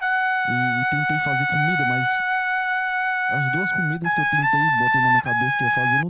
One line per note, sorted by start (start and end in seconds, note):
0.00 4.00 F#5
4.03 4.43 G#5
4.43 5.23 A5
5.25 6.03 G#5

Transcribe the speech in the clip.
E, e tentei fazer comida, mas. As duas comidas que eu tentei, botei na minha cabeça que ia fazer, não